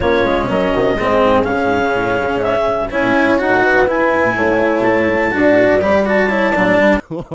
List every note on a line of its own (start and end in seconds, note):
0.00 0.25 A#3
0.00 0.98 C#4
0.00 0.48 F4
0.00 0.46 C#5
0.25 0.49 G#3
0.49 0.73 F#3
0.49 0.73 A#4
0.49 1.43 D#5
0.73 0.94 D#3
0.73 0.96 F#4
0.94 1.42 G#3
0.94 1.43 C4
0.94 2.89 G#4
1.43 2.91 C#3
1.43 2.89 C#4
1.43 2.40 F5
2.41 2.89 E5
2.89 3.40 C#4
2.89 3.38 E4
2.89 3.61 C#5
2.89 3.40 G#5
3.38 3.86 D#4
3.38 3.86 F#4
3.38 3.89 F#5
3.62 4.35 B4
3.86 4.35 E4
3.86 5.31 E4
3.86 4.83 G#5
4.35 5.32 A3
4.35 5.32 C#5
4.83 5.79 A5
5.31 5.80 D4
5.31 5.79 F#4
5.31 6.28 D5
5.81 6.54 G3
5.81 6.05 G4
5.81 6.06 B5
6.05 6.29 F#4
6.05 7.00 A5
6.28 6.53 E4
6.28 6.51 C#5
6.51 6.79 F#3
6.51 7.00 D4
6.51 6.99 D5
6.79 7.00 G3